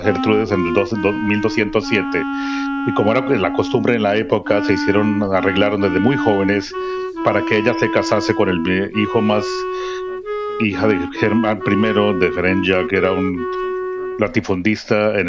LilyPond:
\new Staff \with { instrumentName = "clarinet" } { \time 4/4 \tempo 4 = 135 c'4 f'4 dis'2 | cis'1~ | cis'2 d'2 | cis'4 d'2 fis'4 |
e'1 | fis'2. gis'4 | cis'4 e'4 fis'2 | e'8 fis'8 gis'4 fis'2 | }